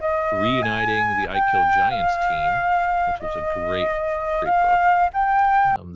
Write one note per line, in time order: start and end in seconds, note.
0.00 0.62 D#5
0.62 1.25 G#5
1.33 1.90 G5
1.90 3.18 F5
3.19 4.45 D#5
4.45 5.09 F5
5.13 5.76 G5